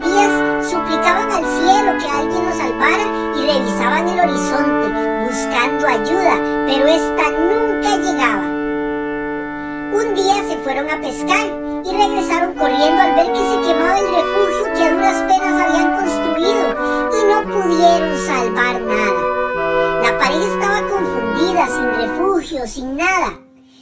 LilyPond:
<<
  \new Staff \with { instrumentName = "flute" } { \time 4/4 \tempo 4 = 86 a'2 b'4 cis''4~ | cis''2 d''4 e''4 | fis''1~ | fis''1~ |
fis''2 g''4 fis''8 e''8 | d''4 e''4 fis''4 e''4 | d''4 cis''2 d''4 | e''4 cis''2 b'4 | }
  \new Staff \with { instrumentName = "oboe" } { \time 4/4 fis'4 e'4 fis'8 gis'8 a'4~ | a'1~ | a'1~ | a'1~ |
a'2 b'4 cis''4 | b'4 a'8 g'8 fis'4 b'8 cis''8 | fis'8 gis'8 ais'2 b'4~ | b'2 ais'4 fis'4 | }
  \new Staff \with { instrumentName = "clarinet" } { \time 4/4 d'4 a4 d'4 e'4~ | e'2 d'4. cis'8 | d'1~ | d'1~ |
d'4 e'4 d'4 cis'4 | fis'4 e'4 d'4. cis'8 | d'8 e'8 fis'2. | g'4 fis'4. e'8 dis'4 | }
  \new Staff \with { instrumentName = "bassoon" } { \time 4/4 d4. cis8 b,4 a,4 | a4 g4 fis8 d8 a4 | d1~ | d1 |
d'4 cis'4 b4 ais4 | b4 cis'4 d'4 gis8 ais8 | b4 fis2 b4 | e4 fis4 fis,4 b,4 | }
>>